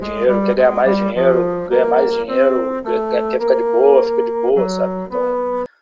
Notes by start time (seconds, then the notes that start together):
0.01 G#3
0.27 G3
0.57 G#3
0.84 G3
1.15 F3
1.70 A#3
2.27 C4
2.84 A3
3.39 A#3
4.55 F#3
5.09 B3